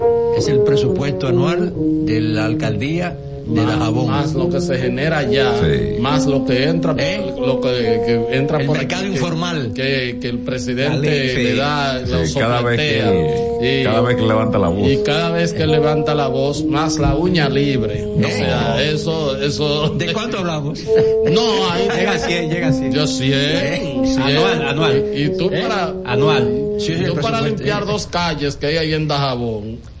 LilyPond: \new Staff \with { instrumentName = "tuba" } { \time 4/4 \tempo 4 = 69 ais8 gis8 fis8 f8 dis4 cis4 | dis4 f8 fis8 gis4 c'4 | cis'8 b8 ais4 b2~ | b2. ais4 |
b4 gis4 ais4 dis4 | gis1 | a4 ais4 c'4 cis'8 c'8 | ais8 gis8 fis4 gis4 cis4 | }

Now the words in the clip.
Es el presupuesto anual de la alcaldía de más, Jabón. más lo que se genera ya, Sí. más lo que entra, ¿Eh? lo que, que entra El por mercado aquí, informal. que, que el presidente le da, Sí, lo cada vez que Y- cada vez que levanta la voz. Y cada vez que levanta la voz, más la uña libre. No. O sea, eso, eso. ¿De cuánto hablamos? No, ahí Llega a 100, llega a 100. Yo 100, ¿Eh? 100. Anual, anual. Y, y tú ¿Eh? para Anual. Sí, Sí, sí, tú para limpiar eh. dos calles que hay ahí en Dajabón.